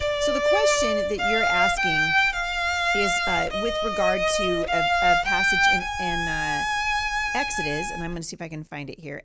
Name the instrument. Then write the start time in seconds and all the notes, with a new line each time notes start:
violin
0.00 D5
1.18 F5
1.76 G5
2.32 F5
3.50 D#5
4.67 F5
5.25 G5
5.80 G#5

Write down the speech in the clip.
So, the question that you're asking is uh, with regard to a, a passage in, in uh, Exodus, and I'm going to see if I can find it here.